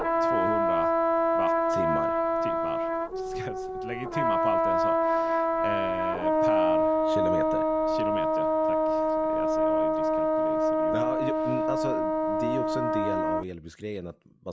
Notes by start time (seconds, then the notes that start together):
0.00 E4
3.10 F#4
4.11 E4
6.21 D#4